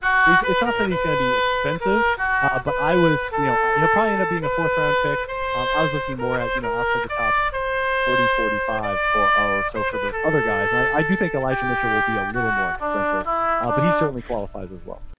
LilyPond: \new Staff \with { instrumentName = "oboe" } { \time 4/4 \tempo 4 = 136 fis'4 b'8 ais'8 b'2 | ais'4 fis'4 b'4. a'8~ | a'2 b'2 | c''2 ais'8 c''8 ais'4 |
d''4 c''2. | d''2 c''8 b'8 a'4~ | a'2 g'2 | fis'4 d'4 e'4 d'4 | }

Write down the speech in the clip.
So he's, it's not that he's going to be expensive, uh, but I was, you know, he'll probably end up being a fourth round pick. Um, I was looking more at, you know, outside the top 40, 45 or, or so for those other guys. And I, I do think Elijah Mitchell will be a little more expensive, uh, but he certainly qualifies as well.